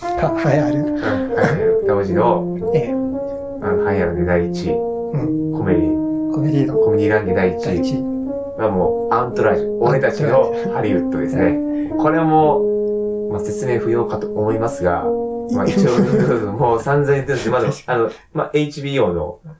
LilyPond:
\new Staff \with { instrumentName = "tuba" } { \time 4/4 \tempo 4 = 116 f'8 e'8 d'4 c'8 ais8 a8 g8 | f4 ais8 c'8 cis'4 gis4 | f4 ais4 dis4 dis'4~ | dis'4 a4 ais4 c'4 |
cis'4 ais4 gis2 | ais4 c'4 d'4 dis'4 | gis1 | cis'4 ais4 b2 | }